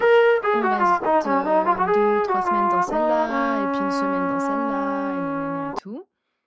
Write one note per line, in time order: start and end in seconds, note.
0.00 0.41 A#4
0.43 0.62 G#4
0.62 0.79 F#4
0.79 1.00 F4
1.04 1.24 D#4
1.24 1.45 C#4
1.45 1.65 D#4
1.65 1.75 F4
1.77 1.87 F#4
1.87 2.28 G#4
2.28 2.46 F#4
2.46 2.87 F4
2.90 3.29 D#4
3.29 5.77 C#4